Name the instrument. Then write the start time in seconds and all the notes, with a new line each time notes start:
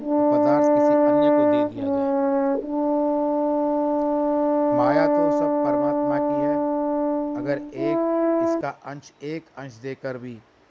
horn
0.00 D4
1.75 C#4
2.62 D4
7.76 E4